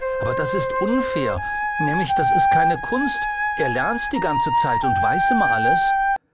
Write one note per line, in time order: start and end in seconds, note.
0.00 1.36 C5
1.36 2.05 G#5
2.08 2.74 G5
2.74 4.12 G#5
4.13 4.82 A#5
4.82 6.16 G5